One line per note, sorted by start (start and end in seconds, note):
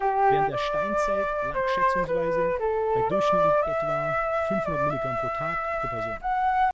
0.00 0.50 G4
0.51 1.54 D5
1.54 2.05 C5
2.07 2.58 B4
2.59 3.10 A4
3.10 3.61 D5
3.61 4.65 E5
4.65 4.89 D5
4.89 6.19 E5
6.21 6.71 F#5